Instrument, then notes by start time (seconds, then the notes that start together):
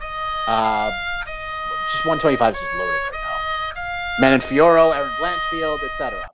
oboe
0.00 D#5
0.62 F5
1.25 D#5
2.53 C#5
3.11 D#5
3.75 F5
4.39 D#5